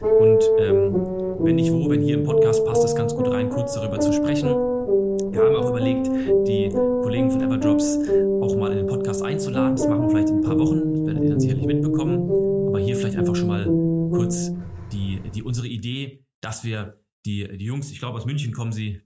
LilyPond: \new Staff \with { instrumentName = "tuba" } { \time 4/4 \tempo 4 = 132 a4. g8 fis4 e4 | d4 a4 ais4 b8. cis'16~ | cis'8. d'4 b4 g4 a16~ | a16 b8 c'4 g4 b4 c'16~ |
c'8. d'4 g2~ g16~ | g4 c'8 d'8 dis'4 dis4~ | dis8 d8 c8 d8 dis8 f8 g4~ | g4 f4 e4 f4 | }